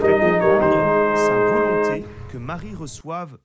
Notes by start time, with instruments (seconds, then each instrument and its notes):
0.00 tuba G3, trombone D#4, horn A#4, trumpet D#5
0.19 tuba F3, horn G#4
0.40 tuba G3, horn A#4, trumpet C#5
0.60 tuba D#3, horn G4, trumpet C5
0.79 tuba G#3, horn G#4